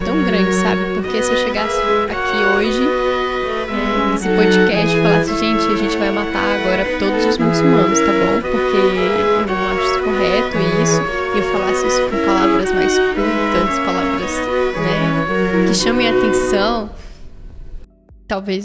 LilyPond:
<<
  \new Staff \with { instrumentName = "oboe" } { \time 4/4 \tempo 4 = 114 cis''2 dis''4 e''4 | fis''4 dis''2 e''4 | fis''4 gis''4 e''4 fis''4~ | fis''2 e''2 |
dis''4 e''4 fis''8 e''8 dis''4 | cis''2 dis''4 e''4 | fis''4 e''2 dis''4 | cis''2 b'2 | }
  \new Staff \with { instrumentName = "viola" } { \time 4/4 ais'2 b'2 | cis''4 b'2. | a'4 gis'4 cis''2 | b'4. a'8 gis'4 ais'4 |
b'2 cis''4 b'4~ | b'4 cis''4. b'8 ais'8 gis'8 | fis'4 b'4 cis''4. b'8~ | b'4 ais'4 fis'2 | }
  \new Staff \with { instrumentName = "viola" } { \time 4/4 fis'2. gis'4 | fis'2. b8 cis'8 | dis'4 e'2.~ | e'4 dis'4 e'2 |
fis'4 gis'4 fis'2 | gis'4 fis'2 e'4 | dis'2 cis'4 dis'8 fis'8 | gis'8 cis'8 fis'8 e'8 dis'2 | }
  \new Staff \with { instrumentName = "cello" } { \time 4/4 fis2 b4 ais8 gis8 | ais4 b4. a8 gis4 | fis4 e4 a2 | b8 a8 b4 e4 cis'4 |
b4 ais8 gis8 ais4 b4 | e4 ais4 b4 cis'4 | dis'4 gis4 ais4 b4 | e4 fis4 b,2 | }
>>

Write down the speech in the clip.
tão grande, sabe? Porque se eu chegasse aqui hoje é, nesse podcast falasse, gente, a gente vai matar agora todos os muçulmanos, tá bom? Porque eu não acho isso correto isso, e eu falasse isso com palavras mais cultas, palavras, né, que chamem atenção, talvez